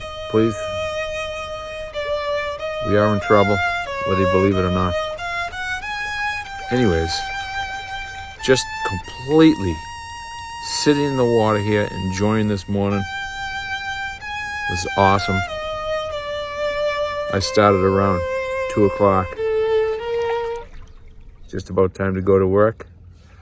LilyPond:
\new Staff \with { instrumentName = "violin" } { \time 4/4 \tempo 4 = 93 dis''2. d''4 | dis''4 f''4 cis''4 dis''4 | f''8 fis''8 gis''4 g''2~ | g''4 a''4 ais''2~ |
ais''1 | g''2 gis''4 g''8 f''8 | dis''4 d''2 c''4~ | c''2 a'4 ais'4 | }